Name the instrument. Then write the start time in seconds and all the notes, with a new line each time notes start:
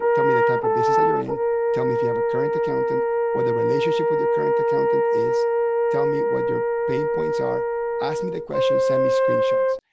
horn
0.00 A#4
0.62 A4
1.28 A#4
8.51 C5